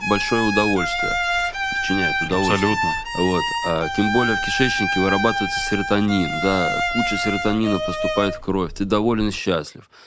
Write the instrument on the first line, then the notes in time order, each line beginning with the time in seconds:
violin
0.00 G#5
0.76 F5
1.53 G5
2.31 A5
3.04 A#5
3.80 G5
6.07 F5
7.63 D#5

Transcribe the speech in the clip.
большое удовольствие. Причиняет удовольствие. Абсолютно. Вот. А, тем более в кишечнике вырабатывается серотонин, да, куча серотонина поступает в кровь, ты доволен и счастлив.